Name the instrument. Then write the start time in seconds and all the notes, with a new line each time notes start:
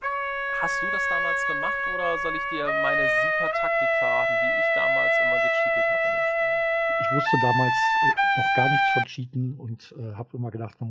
trumpet
0.02 C#5
2.65 D#5
3.52 E5
7.25 A5
8.17 G5